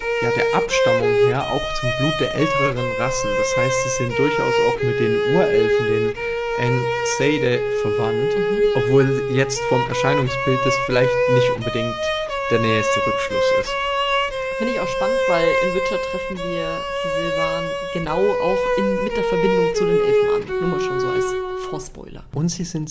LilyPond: \new Staff \with { instrumentName = "violin" } { \time 4/4 \tempo 4 = 88 ais'4 c''8 gis'8 dis''4. cis''8 | c''2 ais'4 gis'4~ | gis'4 ais'2 gis'4~ | gis'2 ais'8 b'8 cis''4 |
b'4 dis''4 cis''4. c''8 | cis''4 c''2. | cis''2~ cis''8 b'4. | ais'4 gis'4 fis'2 | }